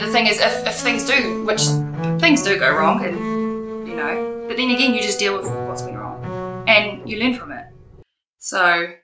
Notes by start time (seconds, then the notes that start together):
0.00 A3
0.41 B3
0.77 C#4
1.18 A3
1.56 D3
1.96 E3
2.33 F#3
2.74 G3
3.14 A3
3.88 A#3
4.66 B3
5.46 B2
6.24 F#3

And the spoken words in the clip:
the thing is, if if things do, which things do go wrong, and you know, but then again, you just deal with what's been wrong and you learn from it. So